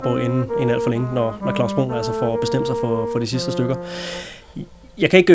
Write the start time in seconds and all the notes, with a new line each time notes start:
0.00 C4
0.48 A#3
0.92 G#3
1.39 G3
1.87 A3
2.31 A#3
3.31 F3